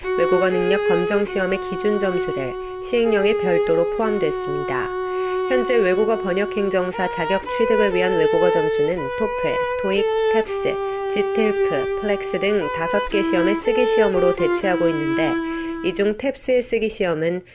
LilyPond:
\new Staff \with { instrumentName = "violin" } { \time 4/4 \tempo 4 = 119 fis'4 gis'4. fis'4.~ | fis'2 gis'2 | fis'1~ | fis'4.~ fis'16 ais'4 b'4 a'16~ |
a'4.~ a'16 b'2 a'16~ | a'8. g'2.~ g'16~ | g'4 b'4 e'4 a'4 | g'8 f'8 e'2. | }